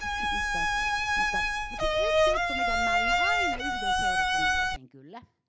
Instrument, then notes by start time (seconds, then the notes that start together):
violin
0.00 G#5
1.78 D#5
2.36 F5
3.59 F#5